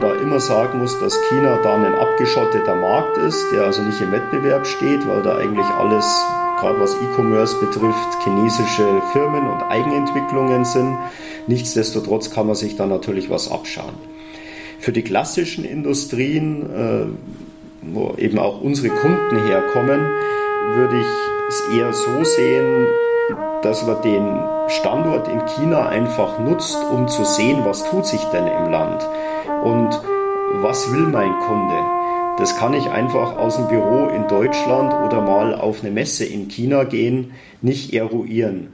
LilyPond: \new Staff \with { instrumentName = "trombone" } { \time 4/4 \tempo 4 = 54 g'4 a'2 g'4~ | g'4 f'4 g'4 f'4~ | f'2 dis'2~ | dis'1~ |
dis'4 gis'2. | ais'4 dis'2. | d'4 dis'4. d'8 g'4 | f'2 dis'4 d'4 | }